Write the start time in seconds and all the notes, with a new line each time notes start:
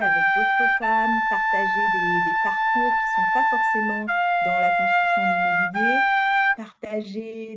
0.00 G5
0.81 A5
4.07 F5
5.73 G5